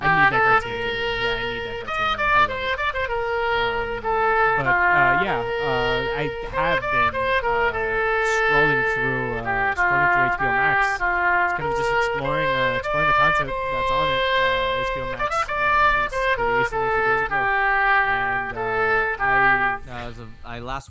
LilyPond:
\new Staff \with { instrumentName = "oboe" } { \time 4/4 \tempo 4 = 97 g'8 a'8 ais'2 dis''8 d''8 | c''8 d''16 c''16 ais'4. a'4 f'8~ | f'8 ais'2 c''8 d''8 c''8 | ais'8 a'2~ a'8. g'8 f'16~ |
f'8. g'4 f'4 ais'4 c''16~ | c''8. d''4 c''2~ c''16~ | c''8 d''16 e''16 d''4 c''8 ais'8 a'4 | g'2 a'4 g'4 | }